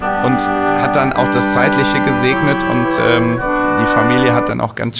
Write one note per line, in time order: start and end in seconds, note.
0.00 1.12 G2
0.00 1.13 B3
0.00 1.12 D4
0.00 1.13 G4
1.13 2.28 G3
1.13 2.27 D4
1.13 3.36 G4
1.13 2.26 B4
2.27 2.80 F#3
2.27 3.41 E4
2.27 3.39 C#5
2.80 3.37 E3
3.36 4.52 B3
3.36 4.49 F#4
3.36 4.52 D5
3.42 4.52 D4